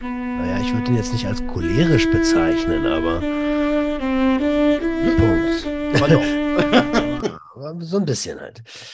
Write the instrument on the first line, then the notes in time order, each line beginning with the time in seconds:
viola
0.01 B3
1.60 E4
3.20 D4
3.99 C4
4.39 D4
4.80 E4
5.63 D4